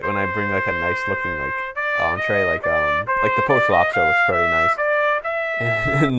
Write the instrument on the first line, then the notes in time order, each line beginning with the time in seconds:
trumpet
0.02 C5
1.75 D5
2.16 D#5
2.62 D5
3.07 C5
3.49 D5
3.70 D#5
3.92 F5
4.32 E5
4.77 D5
5.23 E5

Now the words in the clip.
when I bring like a nice looking like entree like um like the poached lobster looks pretty nice, and, and